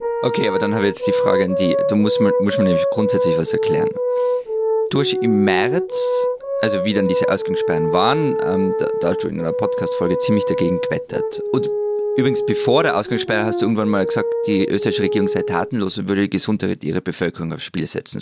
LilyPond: \new Staff \with { instrumentName = "horn" } { \time 4/4 \tempo 4 = 122 ais'2 b'4 cis''4 | b'4 cis''4 b'4 a'4 | b'4 a'4 fis'2 | b'4 cis''4 b'4 a'4~ |
a'2. b'4~ | b'2~ b'8 a'8 gis'4~ | gis'2~ gis'8 fis'8 f'4 | ais'2 gis'2 | }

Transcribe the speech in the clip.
Okay, aber dann habe ich jetzt die Frage an die. Du musst musst mir nämlich grundsätzlich was erklären. Du hast im März, also wie dann diese Ausgangssperren waren, ähm, da, da hast du in einer Podcast-Folge ziemlich dagegen gewettert. Und übrigens, bevor der Ausgangssperre hast du irgendwann mal gesagt, die österreichische Regierung sei tatenlos und würde die Gesundheit ihrer Bevölkerung aufs Spiel setzen.